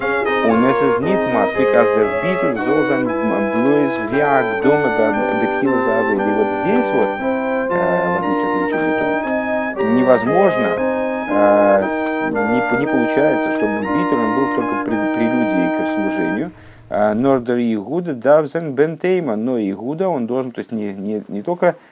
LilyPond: <<
  \new Staff \with { instrumentName = "trumpet" } { \time 4/4 \tempo 4 = 117 f''8 dis''8 cis''4 dis''2 | e''4 fis''4 gis''2 | g''4 fis''4 g''4 a''4 | g''2. a''4 |
ais''4 g''4 gis''4 ais''4 | dis''4 gis''2 g''4 | f''4 g''4. gis''8 ais''4~ | ais''8 gis''8 g''2. | }
  \new Staff \with { instrumentName = "horn" } { \time 4/4 gis'4 ais'4 gis'8 ais'8 c''4 | cis''4 b'2. | a'2 g'2~ | g'4 b'4 c''2 |
ais'2 dis''4 cis''4 | c''2 ais'2~ | ais'1~ | ais'1 | }
  \new Staff \with { instrumentName = "trombone" } { \time 4/4 cis'8 dis'8 f'4 dis'4 gis'4~ | gis'4 fis'4 e'2~ | e'4 d'2 c'4 | d'2 e'4 f'4~ |
f'4 dis'2 g'4 | gis'4 dis'4 f'4 dis'4 | d'4 dis'2 f'4~ | f'4 dis'2. | }
  \new Staff \with { instrumentName = "tuba" } { \time 4/4 cis'8 c'8 ais4 c'4 gis4 | cis'4 dis'4 e'2 | cis'4 d'4 b4 c'4 | b4 g4 c'4 f4 |
d'4 dis'8 d'8 c'4 g4 | gis4 c'4 d'4 dis'4 | ais4 dis'2 d'4~ | d'4 dis'2. | }
>>